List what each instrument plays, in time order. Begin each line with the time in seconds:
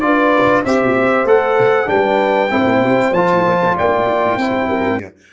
0.00 tuba D4, trombone F4, horn B4, trumpet D5
0.64 tuba C4, trombone G4, horn C5, trumpet E5
1.24 tuba A3, trombone A4, trumpet F#5
1.85 tuba G3, trombone D4, horn B4, trumpet G5
2.50 tuba C4, trombone E4, horn C5
3.12 tuba F3, trombone F4, trumpet A5
3.76 tuba A#3, horn D5, trumpet G5
4.36 tuba C4, trombone E4, horn C5
4.68 horn A#4